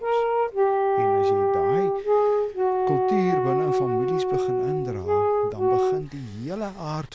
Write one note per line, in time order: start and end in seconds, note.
0.00 0.50 A#4
0.51 2.02 G4
2.02 2.52 G#4
2.52 5.03 F#4
5.03 5.53 G#4
5.54 6.05 F#4